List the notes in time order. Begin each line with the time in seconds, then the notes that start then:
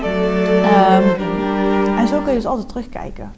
0.00 F#3 A3 A4 D5
0.89 C5
1.18 G3 D4 G4 A#4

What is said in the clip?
Um, en zo kun je dus altijd terugkijken.